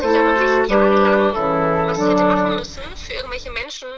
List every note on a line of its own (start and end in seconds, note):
0.00 0.67 A3
0.00 0.35 E4
0.00 0.67 A4
0.00 0.65 C5
0.35 0.67 F#4
0.68 1.32 G3
0.68 1.33 D4
0.68 1.33 G4
0.68 1.32 B4
1.32 1.95 C#3
1.32 1.96 E3
1.32 1.98 E4
1.32 2.61 A4
1.95 2.60 D3
1.95 2.61 F#3
1.95 2.63 D4